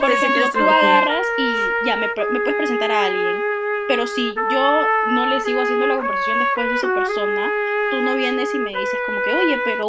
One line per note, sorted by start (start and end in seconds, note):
0.00 0.54 C#5
0.54 1.09 C5
1.09 2.18 A#4
2.18 4.36 G#4
4.36 5.44 A4
5.44 5.99 G#4
6.01 6.56 C#5
6.56 6.83 B4
6.83 7.08 F#4
7.08 8.71 G#4
8.73 9.83 B4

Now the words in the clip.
por pensé ejemplo, que tú agarras y ya me, me puedes presentar a alguien, pero si yo no le sigo haciendo la conversación después de esa persona, tú no vienes y me dices como que, oye, pero